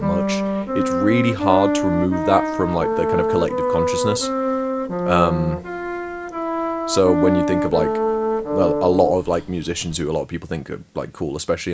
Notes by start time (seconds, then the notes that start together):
0.00 G3
0.65 C4
1.38 D4
2.09 D#4
2.79 A3
3.47 B3
4.18 C4
4.88 F3
5.63 F4
6.31 E4
7.03 D4
7.71 A3
8.44 D3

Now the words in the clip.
much, it's really hard to remove that from like the kind of collective consciousness. Um, so when you think of like a, lot of like musicians who a lot of people think are like cool, especially